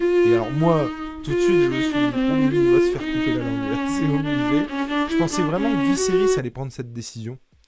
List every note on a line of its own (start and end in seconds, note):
0.00 0.41 F4
0.41 1.26 D#4
1.29 1.71 F4
1.71 1.91 D#4
1.91 2.12 D4
2.12 2.51 C4
2.51 2.93 F4
3.00 3.39 D#4
3.39 4.24 C#4
4.24 4.66 D4
4.69 4.88 C#4
4.88 5.09 D4
5.09 5.30 E4
5.31 5.52 D4
5.56 5.97 C#4
5.97 6.39 F#4